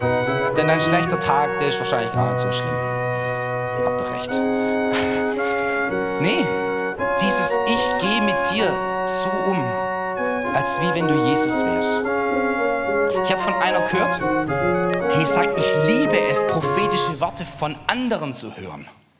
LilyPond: <<
  \new Staff \with { instrumentName = "trumpet" } { \time 4/4 \tempo 4 = 112 fis''4 dis''4 cis''2 | dis''1 | fis''2 f''4 fis''4~ | fis''4 gis''4 ais''4 gis''4 |
ais''2. gis''4~ | gis''8 fis''2 f''4.~ | f''8 ais''4 gis''4 fis''8 f''8 fis''16 dis''16 | fis''8 f''8 dis''2 cis''4 | }
  \new Staff \with { instrumentName = "horn" } { \time 4/4 b'2 ais'2 | b'1 | gis'2. ais'4~ | ais'4 cis''2.~ |
cis''1 | b'8 ais'4 gis'2 cis''8~ | cis''4 dis''16 cis''16 c''8 cis''8 c''8 cis''4~ | cis''2 c''4 gis'4 | }
  \new Staff \with { instrumentName = "trombone" } { \time 4/4 dis'8 e'8 fis'2.~ | fis'1 | dis'2 cis'2~ | cis'4 f'4 fis'4 f'4 |
fis'2.~ fis'8 f'8~ | f'8 fis'4 dis'4 cis'4.~ | cis'8 fis'8 f'8 dis'8 f'8 fis'8 gis'4 | cis'4 ais'4 dis'8 gis'16 fis'16 f'4 | }
  \new Staff \with { instrumentName = "tuba" } { \time 4/4 b,8 cis8 dis8 e8 fis2 | b,2. b4 | c'2 cis'4 fis4~ | fis4 cis'8 b8 ais8 b8 cis'4 |
fis2. b8 cis'8~ | cis'8 dis'4 c'4 cis'8 c'8 ais8 | gis8 fis4. f8 dis8 cis16 f8. | ais8 gis8 fis8 dis8 gis4 cis4 | }
>>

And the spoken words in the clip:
Denn ein schlechter Tag, der ist wahrscheinlich gar nicht so schlimm. Habt ihr recht. Nee, dieses Ich gehe mit dir so um, als wie wenn du Jesus wärst. Ich habe von einer gehört, die sagt, ich liebe es, prophetische Worte von anderen zu hören.